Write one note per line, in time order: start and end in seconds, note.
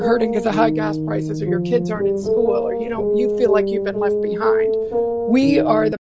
0.00 0.49 A#3
0.49 1.45 D#3
1.45 1.94 F3
1.98 2.22 G3
2.24 2.43 A3
2.43 2.93 A#3
2.96 3.44 G#3
3.44 3.93 G3
3.93 4.41 G#3
4.41 4.90 A3
4.91 5.40 A#3
5.43 5.92 D#3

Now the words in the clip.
hurting because of high gas prices or your kids aren't in school or you don't you feel like you've been left behind. We are the